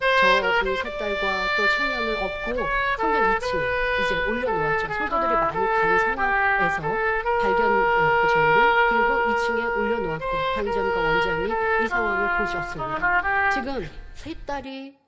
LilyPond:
\new Staff \with { instrumentName = "oboe" } { \time 4/4 \tempo 4 = 141 c''4 ais'8 c''8 d''2~ | d''2 cis''4 a'4 | b'2~ b'8 a'4 gis'8 | e'4 a'4. g'4. |
a'4 ais'2.~ | ais'1 | c''4 ais'2 a'4 | f'2 dis'8 f'8 g'4 | }